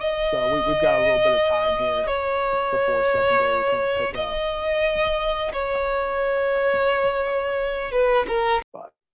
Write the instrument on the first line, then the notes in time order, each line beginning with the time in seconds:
violin
0.00 D#5
2.07 C#5
4.14 D#5
5.52 C#5
7.91 B4
8.27 A#4